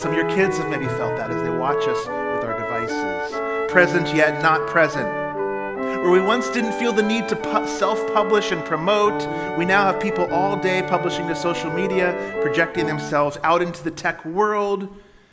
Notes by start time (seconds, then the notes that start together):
0.00 E3 E4 G#4 B4
0.40 D#3 F#4
0.61 G#4
0.83 B2 E4 A4
1.00 D#4
1.22 E3 E4 G#4
1.64 A3 A4 C#5
2.04 B3 D4 G#4 D5
2.43 C#4 E4 A4 E5
2.86 D4 F#5
3.30 A3 C#4 E5
3.68 D3 D4 F#5
4.51 A3 E4 C#5
4.91 F#3 D4 D5
5.33 G3 G4 B4
5.75 C4 E5
6.56 B3 D4 G5
6.96 C#4 E4 A4
7.39 D4 F#5
7.79 A3 C#4 E5
9.04 D3 D4 F#5
9.26 E3
9.43 F#3
9.65 D3
9.85 A3 E5
10.09 C#4
10.27 D3 D4 F#5
11.12 D4
11.30 C#4
11.49 B3 B4
11.71 A3
11.90 G3 E5
12.30 A3 C#4 A4
12.73 D3 A3 F#5